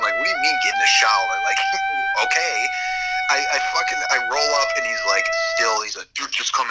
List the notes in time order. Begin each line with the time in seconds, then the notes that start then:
0.00 E5
0.34 F#5
0.71 G5
2.16 F#5
4.34 E5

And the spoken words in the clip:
Like, what do you mean get in the shower? Like, okay. I, I fucking I roll up and he's like still he's like dude just come